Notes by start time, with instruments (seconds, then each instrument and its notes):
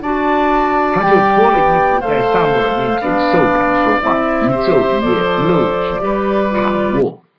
0.00 bassoon D4, clarinet F#4, oboe D5, flute A5
1.01 bassoon G3, clarinet G4, flute G5
1.51 bassoon B3
2.00 bassoon A3, clarinet A4, oboe C5, flute F5
3.00 bassoon B3, clarinet D4, oboe D5
4.01 bassoon C4, clarinet E4, flute E5
4.51 clarinet G4, oboe C5
5.00 bassoon F3, clarinet A4, flute D5
5.99 bassoon G3, clarinet G4, oboe B4
6.50 clarinet F4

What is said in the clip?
他就脱了衣服，在撒母耳面前受感说话，一昼一夜露体躺卧。